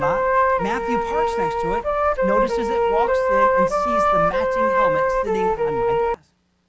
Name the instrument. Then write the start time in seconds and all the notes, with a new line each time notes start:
flute
0.00 C5
0.58 A#4
1.84 D5
2.17 C5
2.48 A#4
3.07 C5
3.69 D5
4.32 C5
5.25 A4
5.57 A#4